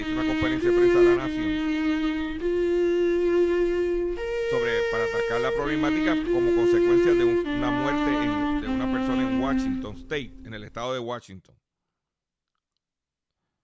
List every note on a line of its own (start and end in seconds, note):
0.00 0.59 D#4
0.61 1.19 F4
1.19 2.38 D#4
2.40 4.17 F4
4.17 5.64 A#4
5.64 6.23 D#4
6.26 7.44 F4
7.44 8.63 D4
8.64 9.83 C4